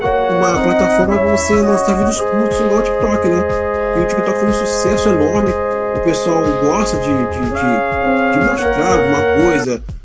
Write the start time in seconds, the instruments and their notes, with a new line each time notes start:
0.00 tuba A#3, trombone F#4, horn C#5, trumpet F#5
0.54 tuba C4, trombone D#4, horn D#5
1.07 tuba C#4, trombone E4, horn C#5, trumpet E5
1.61 trombone F#4, trumpet D#5
2.14 tuba G#3, trombone G#4, horn C5
7.49 tuba C#4, horn C#5, trumpet F5
8.03 tuba C4
8.57 tuba A#3, trombone A#4, trumpet F#5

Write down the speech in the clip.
uma plataforma para você lançar vídeos curtos igual o TikTok, né? E o TikTok foi um sucesso enorme. O pessoal gosta de, de, de, de mostrar alguma coisa